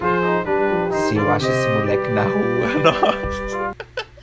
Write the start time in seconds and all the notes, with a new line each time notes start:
0.00 F3 F4 G#4 C5
0.23 D#4
0.45 G3 D4 G4 B4
0.70 F3
0.89 D#3 D#4 C5
1.15 D3 F4 B4 D5
1.39 C3 G4 C5 D#5
1.84 G3 B4 D5
3.52 F4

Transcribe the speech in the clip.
Se eu acho esse moleque na rua, nossa.